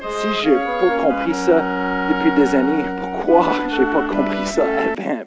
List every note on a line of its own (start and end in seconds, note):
0.00 0.44 G#3
0.00 0.86 G#4
0.00 0.42 C5
0.00 0.43 D#5
0.43 0.65 C#4
0.43 1.07 C#5
0.43 1.27 F5
0.65 0.86 B3
0.86 1.07 A#3
0.86 3.25 C#4
1.07 1.25 G#3
1.07 1.28 B4
1.25 3.25 F#3
1.25 3.26 A#4
1.25 4.12 F#5
3.25 3.69 B3
3.25 4.51 D4
3.25 3.68 B4
3.69 4.10 A3
3.69 4.10 F#4
4.10 4.52 G3
4.10 4.52 B4
4.10 4.95 E5
4.52 4.95 A3
4.52 4.94 C#4
4.52 4.95 A4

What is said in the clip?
si je n'ai pas compris ça depuis des années, pourquoi je n'ai pas compris ça avant?